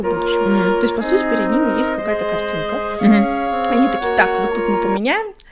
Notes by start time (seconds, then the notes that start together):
0.00 A#3 F4 A#4 C#5
0.99 C4 D#4 G#4 D#5
1.51 A#4
1.97 G#3 G#4 C5
2.98 C#4 C#5 F5
3.50 C4
3.99 A#3 F#4 F#5
4.50 F4 A#5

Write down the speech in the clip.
и в будущем. Мгм. То есть, по сути, перед ними есть какая-то картинка, Мгм. они такие, так, вот тут мы поменяем,